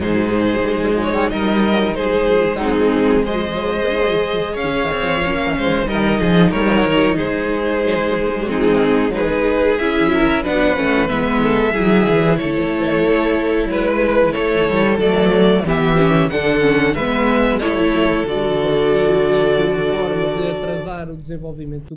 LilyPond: <<
  \new Staff \with { instrumentName = "violin" } { \time 4/4 \tempo 4 = 92 c''4. cis''8 dis''4 c''4 | gis'4 dis''2 f''4~ | f''4 dis''4 cis''4 c''4~ | c''4 gis'4 b'4 e''4 |
fis''4 e''2 cis''4~ | cis''4 b'4 cis''4 d''4 | e''4 fis''4 e''4 cis''4 | d''1 | }
  \new Staff \with { instrumentName = "violin" } { \time 4/4 gis'2 ais'4 gis'4 | dis'4 c''2 cis''4~ | cis''8 c''8 ais'8 gis'8 ais'4 gis'4~ | gis'4 dis'4 gis'4. ais'8 |
b'4. a'8 gis'4 a'4~ | a'4 b'4 a'2 | g'4 a'4 b'4 a'4~ | a'1 | }
  \new Staff \with { instrumentName = "viola" } { \time 4/4 dis'1 | c'4 gis'2. | cis'4 dis'2.~ | dis'4 c'4 dis'4 e'4 |
d'8 cis'8 b4 e'2~ | e'2. a4 | b8 cis'8 d'8 cis'8 b4 e'4 | fis'1 | }
  \new Staff \with { instrumentName = "cello" } { \time 4/4 gis,4 gis4 g4 gis4~ | gis2. cis'8 c'8 | ais8 gis8 g8 f8 g8 dis8 gis4~ | gis2. cis'4 |
b8 a8 gis4 fis8 e8 a4~ | a4 gis4 a8 g8 fis4 | e4 d4 gis4 a4 | d1 | }
>>